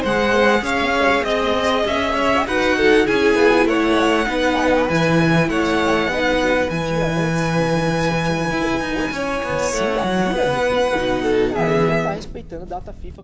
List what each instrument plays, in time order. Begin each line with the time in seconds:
0.00 cello G#3, violin C5 F#5
0.06 viola G#4
0.61 cello C#4, violin C#5 F5
1.23 cello C4, violin D#5
1.85 cello C#4, violin E5
2.14 violin C#5
2.46 cello D#4, viola F#4, violin B4 F#5
2.76 violin A4
3.06 cello C#4, viola E4, violin G#4 G#5
3.35 cello B3
3.65 cello A3, violin C#5 F#5
4.26 cello B3, viola D#4, violin B4
4.89 cello E3, viola E4, violin G#5
5.49 cello A3, violin C#5 F#5
6.07 cello B3, viola D#4, violin B4
6.69 cello E3, viola E4, violin G#5
8.51 cello E4
8.80 cello D#4
9.11 cello C#4, violin C#5
9.43 cello B3
9.72 cello A3, violin F#5
10.03 cello F#3
10.31 cello B3, violin B4
10.95 cello B2, viola D#4
11.22 violin A4
11.51 cello E3, viola B3, violin G#4 E5